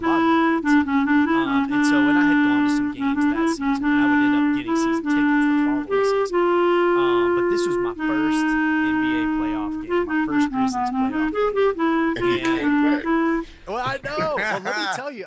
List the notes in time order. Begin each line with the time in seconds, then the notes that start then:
0.01 E4
0.63 D4
0.84 C#4
1.05 D4
1.25 E4
1.45 C#4
1.68 D4
2.96 C#4
3.14 D4
3.33 E4
3.57 C#4
3.80 D4
4.63 E4
5.02 D4
5.87 G4
6.29 F4
7.96 D#4
9.87 F4
10.06 D#4
10.27 D4
10.49 C4
10.70 B3
10.90 C4
11.09 D#4
11.32 G#4
11.53 G4
11.74 E4
12.17 F4
12.39 E4
12.58 D4
13.01 E4